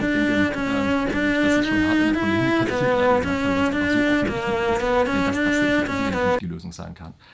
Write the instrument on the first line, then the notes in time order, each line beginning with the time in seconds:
cello
0.00 D4
0.54 C#4
1.13 D4
1.64 D#4
2.14 E4
2.69 B3
3.23 C#4
3.72 D4
4.28 A#3
4.80 B3
5.06 C#4
5.33 D4
5.86 C#4
6.13 B3